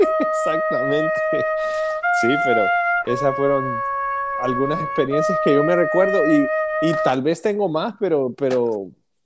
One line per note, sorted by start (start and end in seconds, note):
0.00 2.02 D#5
2.02 3.04 F5
3.06 5.10 C#5
5.10 7.11 D#5